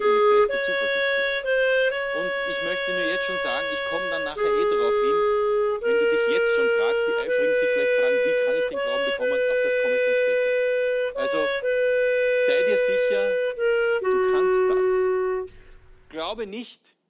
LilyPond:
\new Staff \with { instrumentName = "clarinet" } { \time 4/4 \tempo 4 = 124 gis'4 cis''2 c''4 | cis''1~ | cis''4 gis'2. | ais'2. b'4~ |
b'2 cis''4 b'4~ | b'2. cis''4 | b'1 | ais'4 fis'2. | }